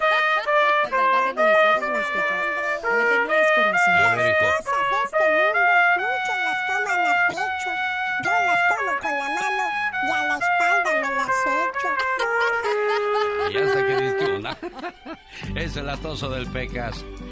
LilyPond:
\new Staff \with { instrumentName = "trumpet" } { \time 4/4 \tempo 4 = 133 dis''4 d''4 c''4 dis''4 | d''2~ d''16 ais'4 dis''8.~ | dis''16 f''4 dis''4 cis''4 dis''8.~ | dis''16 f''4 fis''2 f''8.~ |
f''16 fis''2 f''4~ f''16 cis''8 | gis''2 fis''4 f''4 | dis''8 cis''8 c''4 cis''8 c''8 ais'4 | gis'2 g'2 | }